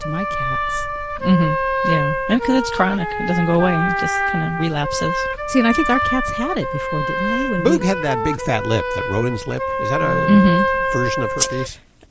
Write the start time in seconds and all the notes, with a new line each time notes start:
0.00 D5
1.19 C5
2.39 A#4
2.98 G#4
3.58 G4
4.82 C5
5.36 D5
6.60 C5
7.79 B4
8.06 A4
8.37 B4
9.57 C5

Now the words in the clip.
to my cats. hmm Yeah, because it's chronic. It doesn't go away. It just kind of relapses. See, and I think our cats had it before, didn't they? When Boog we had that big fat lip, that rodent's lip. Is that a Mhm. version of herpes?